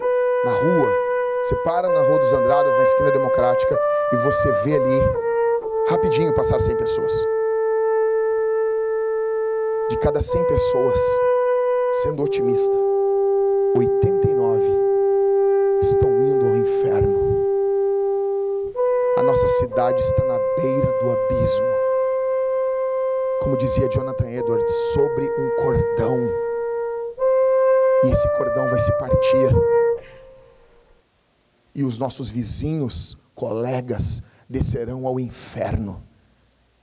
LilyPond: \new Staff \with { instrumentName = "horn" } { \time 4/4 \tempo 4 = 64 b'2 c''2 | d''4 c''8 ais'8 a'2~ | a'2. b'4~ | b'4 g'2.~ |
g'1 | b'4 c''2.~ | c''2 ais'2~ | ais'4 c''4 d''4 c''8 ais'8 | }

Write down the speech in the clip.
na rua, você para na Rua dos Andradas, na esquina democrática, e você vê ali, rapidinho, passar 100 pessoas. De cada 100 pessoas, sendo otimista, 89 estão indo ao inferno. A nossa cidade está na beira do abismo. Como dizia Jonathan Edwards, sobre um cordão. E esse cordão vai se partir. E os nossos vizinhos, colegas, descerão ao inferno.